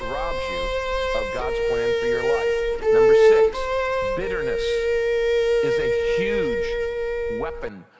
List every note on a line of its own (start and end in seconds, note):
0.00 1.40 C5
1.40 2.80 A#4
2.81 3.51 A4
3.53 4.20 C5
4.20 7.69 A#4